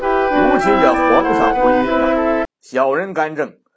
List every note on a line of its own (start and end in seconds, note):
0.00 0.30 E4
0.00 0.31 G4
0.00 0.60 B4
0.00 1.21 G5
0.30 0.60 D4
0.30 0.62 F#4
0.60 0.95 C4
0.60 1.55 E4
0.60 0.90 E5
0.92 1.23 B3
0.92 1.23 D5
1.21 1.53 A3
1.21 1.53 C5
1.21 1.83 F#5
1.53 1.84 B3
1.53 1.84 D#4
1.53 2.15 B4
1.84 2.45 C4
1.84 2.45 E4
1.84 2.45 E5
2.16 2.45 A4